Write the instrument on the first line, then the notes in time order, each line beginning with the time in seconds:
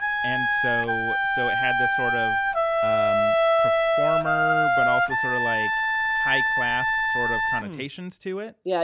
clarinet
0.00 G#5
0.86 G5
2.54 E5
4.23 F5
5.09 A5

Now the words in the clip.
and so so it had this sort of um performer but also sort of like high class sort of connotations to it Yeah,